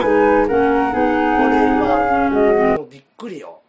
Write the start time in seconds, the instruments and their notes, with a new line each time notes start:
0.00 tuba G#3, clarinet D#4, flute B4 G#5
0.47 tuba A#3, clarinet C#4, flute A#4 F#5
0.91 tuba B3, clarinet D#4, flute G#4
1.36 tuba C4
1.83 tuba C#4, flute F5
2.08 clarinet C#4
2.30 tuba G#3, flute F#4 D#5
2.55 clarinet C4